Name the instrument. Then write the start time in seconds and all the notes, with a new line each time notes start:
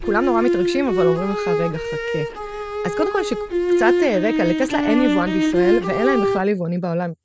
viola
0.02 F4
0.87 F#4
1.15 G#4
1.74 A#4
2.35 G#4
3.50 F4
4.09 D#4
4.69 D4
5.25 D#4
5.52 F4
5.82 G4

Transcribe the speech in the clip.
כולם נורא מתרגשים, אבל אומרים לך, רגע, חכה. אז קודם כל, שקצת רקע, לטסלה אין יבואן בישראל, ואין להם בכלל יבואנים בעולם.